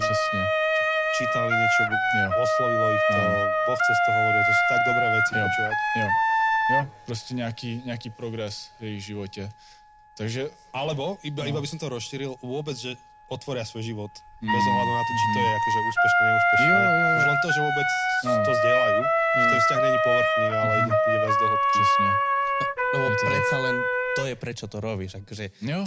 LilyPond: \new Staff \with { instrumentName = "trumpet" } { \time 4/4 \tempo 4 = 79 dis''2 f''8 fis''8 dis''4~ | dis''4 f''2 fis''8 gis''8 | a''4 gis''2.~ | gis''1~ |
gis''2. ais''4~ | ais''4 f''2 fis''4 | dis''4 e''4 dis''4 e''8 dis''8 | cis''2 b'2 | }